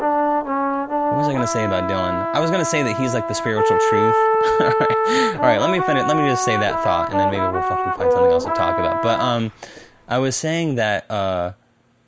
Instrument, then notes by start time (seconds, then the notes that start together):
trombone
0.00 D4
0.44 C#4
0.88 D4
1.36 E4
3.56 A4
5.36 D4
5.57 E4
5.78 F#4
6.69 E4
7.11 D4
7.33 E4
7.53 F#4
7.99 B3
8.46 E4